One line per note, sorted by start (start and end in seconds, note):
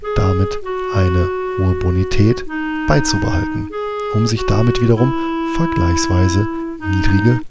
0.02 0.62 G#4
0.62 2.46 F#4
2.46 3.70 D#4
3.70 4.32 G#4
4.34 4.93 F#4
4.93 6.78 E4
6.78 7.40 D#4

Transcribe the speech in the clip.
damit eine hohe Bonität beizubehalten, um sich damit wiederum vergleichsweise niedrige